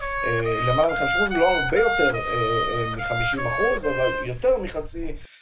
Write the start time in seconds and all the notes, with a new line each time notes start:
0.00 C#5
0.44 D#5
0.88 F5
1.29 F#5
1.75 F5
2.13 D#5
2.98 F5
3.36 C#5
3.82 C5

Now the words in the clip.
אה, למעלה מ-50% זה לא הרבה יותר אה, מ-50%, אבל יותר מחצי